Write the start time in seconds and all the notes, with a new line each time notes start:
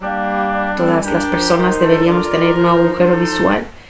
0.00 G3 A#3 D4 G4
0.76 C4 A4
1.02 D4 G4 A#4
1.30 F3
1.52 D#3 D#4 C5
1.82 A4
2.03 D3 F4 A#4 D5
2.32 D#3
2.56 F3 C5
2.80 D#4
2.97 D4
3.05 D#4 A4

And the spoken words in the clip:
todas las personas deberíamos tener un agujero visual,